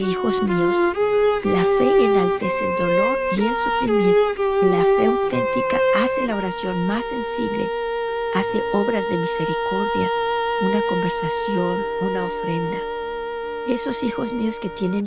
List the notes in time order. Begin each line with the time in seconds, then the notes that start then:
0.00 F#4
0.48 F4
0.94 G#4
1.43 G4
2.40 C5
3.39 A#4
3.87 G#4
4.36 G4
5.32 C5
6.30 A#4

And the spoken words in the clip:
hijos míos, la fe enaltece el dolor y el sufrimiento la fe auténtica hace la oración más sensible, hace obras de misericordia, una conversación, una ofrenda. Esos hijos míos que tienen